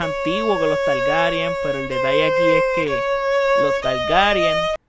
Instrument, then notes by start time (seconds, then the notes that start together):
violin
0.00 C#5
1.90 C5
2.87 C#5
3.82 D#5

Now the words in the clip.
antiguos que los Targaryen, pero el detalle aquí es que los Targaryen